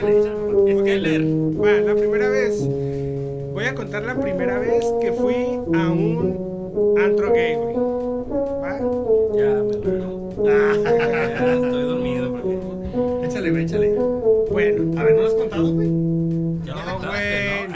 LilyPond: \new Staff \with { instrumentName = "tuba" } { \time 4/4 \tempo 4 = 116 gis4 g4 dis4 gis4~ | gis4 cis2. | cis'8 b8 ais4 b4 e4 | fis4 gis4 ais4 b4 |
cis'4 b8 a8 gis4 fis4 | gis4 ais4 b2 | fis4 b4 e8 gis8 b8 a8 | gis8 e8 a4 e2 | }